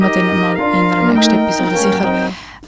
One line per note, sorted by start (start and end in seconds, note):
0.00 0.56 D#4
0.00 0.58 G4
0.00 2.30 A#4
0.00 0.55 D#5
0.55 1.17 D4
0.55 1.15 F4
0.55 1.12 F5
1.15 1.73 D#4
1.15 1.72 D#4
1.15 2.30 G5
1.72 2.01 A#3
1.72 2.03 C#4
2.02 2.30 C4
2.02 2.30 D#4